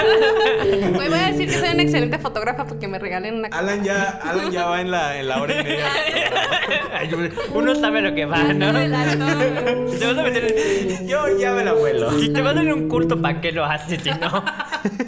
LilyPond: \new Staff \with { instrumentName = "tuba" } { \time 4/4 \tempo 4 = 144 a4. g8 fis8 e8 d8 cis8 | d4 a2.~ | a1~ | a1~ |
a2 d'2 | d2. b4 | c'8 b8 a8 g8 fis4 g4 | a4 d4 dis4 e4 | }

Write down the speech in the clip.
Voy a decir que soy una excelente fotógrafa porque me regalen una Alan ya, Alan ya va en la, en la hora y media. Uno sabe lo que va, ¿no? Te vas a meter en, Yo ya me la vuelo. si te vas en un culto, ¿para qué lo haces si no?